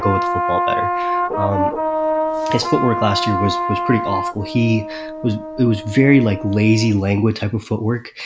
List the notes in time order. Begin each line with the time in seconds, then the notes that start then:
0.00 F4
1.32 D#4
1.50 D4
1.75 D#4
2.63 F4
4.34 D#4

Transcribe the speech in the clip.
go with the football better. Um, his footwork last year was was pretty awful. He was it was very like lazy languid type of footwork,